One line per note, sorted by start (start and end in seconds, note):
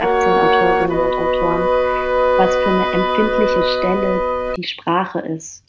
0.00 0.87 A#3
0.00 4.56 F#4
0.00 0.87 C#5
0.00 0.87 F#5
0.88 4.56 B3
0.88 4.56 B4
0.88 4.56 D#5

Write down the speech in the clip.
18 Autorinnen und Autoren, was für eine empfindliche Stelle die Sprache ist.